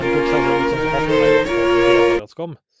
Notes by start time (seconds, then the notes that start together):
0.00 A#3 C#4 F4 A#4
0.71 D#3 D#4 A#4
1.07 A4 C5
1.44 A#3 F4 A#4 C#5